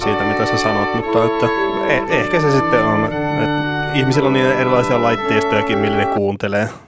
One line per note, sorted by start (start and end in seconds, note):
0.00 1.04 D4
0.00 1.02 F#4
0.00 3.61 A4
0.00 1.02 D5
1.02 1.55 A3
1.02 2.06 E4
1.02 2.05 C#5
1.55 2.07 G3
2.06 2.57 F#3
2.06 5.17 D4
2.06 3.10 D5
2.57 3.08 E3
3.09 4.13 D3
3.09 4.12 F#5
3.61 4.12 F#4
4.12 5.17 G3
4.12 5.16 B4
4.12 6.18 E5
5.17 6.18 A3
5.17 6.18 C#4
5.17 5.68 A4
5.69 6.18 G4